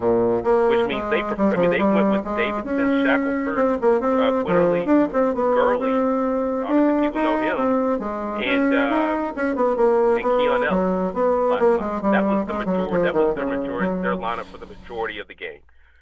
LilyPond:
\new Staff \with { instrumentName = "bassoon" } { \time 4/4 \tempo 4 = 135 ais,4 ais4 gis4 g8 f8 | g4 gis4 cis'2 | c'8 ais8 c'4 f4 d'8 c'8 | b4 c'2 d'4 |
dis'4 c'4 gis4 cis'4 | dis'4 cis'8 b8 ais4 b4 | fis4 b4 ais8 gis8 g4 | gis8 fis8 f8 dis8 cis4 fis4 | }